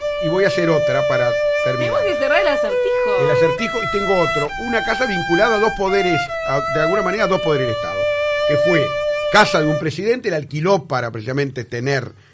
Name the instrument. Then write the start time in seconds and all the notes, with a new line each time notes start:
violin
0.00 D5
2.68 B4
3.57 E5
4.48 G5
5.87 F5
6.28 E5
7.17 D5